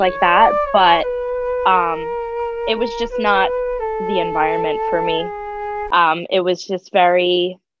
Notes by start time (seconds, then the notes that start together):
0.00 C#5
0.31 D5
0.66 C#5
1.01 B4
1.70 A#4
3.10 B4
3.79 A4
5.18 G#4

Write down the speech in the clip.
like that. But um, it was just not the environment for me. Um, it was just very,